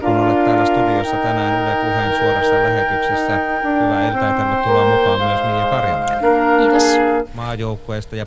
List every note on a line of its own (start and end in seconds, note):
0.00 1.04 D4
0.00 1.04 F4
0.00 4.14 A#4
0.00 1.03 F5
1.03 2.06 D#4
1.03 6.19 D#4
1.03 5.17 G5
2.06 3.09 D#3
3.09 3.61 D#4
3.62 4.12 D4
4.12 4.64 C4
4.12 6.22 C5
4.66 5.17 A#3
5.18 6.21 G#3
5.18 7.26 F5
6.19 7.24 A#3
6.19 7.23 D4
6.19 6.72 A#4
6.72 7.24 G#4